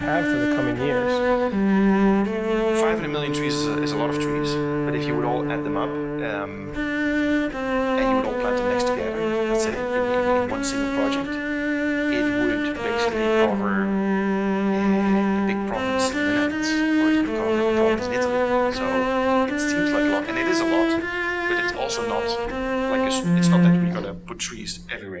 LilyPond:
\new Staff \with { instrumentName = "cello" } { \time 4/4 \tempo 4 = 80 d'4 b4 g4 a4 | d1~ | d4 d'4 c'4 b4 | a4 b4 cis'4 d'4~ |
d'4 ais8 a8 g2~ | g4 c'8 d'8 dis'4 a4 | b4 c'4 d'4 e'4 | f'4 ais4 c'4 f4 | }